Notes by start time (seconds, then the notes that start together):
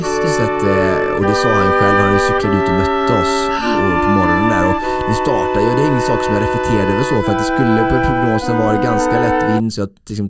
0.00 D3 F#4 A4 D5
1.18 B3 G4 D5 G5
2.40 C#4 E5 A5
3.60 D4 F4 D5
4.19 E4
4.79 D#4 F#4 B4
7.20 E4 G5
8.40 B3 D#4 F#5
8.97 A4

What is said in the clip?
Så att, eh, och det sa han ju själv, han cyklat ut och mötte oss och, på morgonen där och vi startade, ja, det är ingen sak som jag reflekterade över så för att det skulle på prognosen vara ganska lätt vind så jag liksom